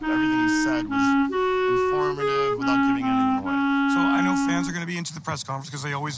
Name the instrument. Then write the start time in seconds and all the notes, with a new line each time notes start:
clarinet
0.01 D#4
0.87 C#4
1.29 F#4
2.16 G#4
2.57 C#4
2.98 C4
3.42 C#4